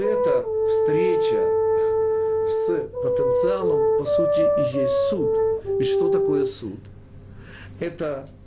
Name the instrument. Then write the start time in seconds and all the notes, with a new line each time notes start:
horn
0.00 B4
0.43 A4
2.93 B4
3.59 A4
4.04 D5
4.72 C#5
5.16 A4
5.65 G4